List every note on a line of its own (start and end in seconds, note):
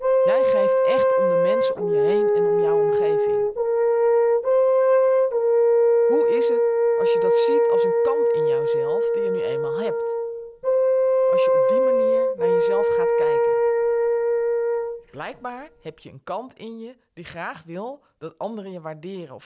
0.00 1.76 C5
1.77 3.53 G#4
3.55 4.43 A#4
4.43 5.31 C5
5.31 10.60 A#4
10.63 12.39 C5
12.39 15.03 A#4